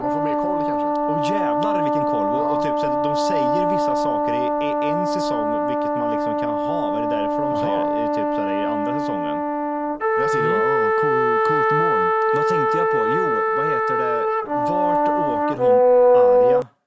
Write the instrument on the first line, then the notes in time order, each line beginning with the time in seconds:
trombone
0.00 D4
10.00 A4
14.44 D4
15.56 B3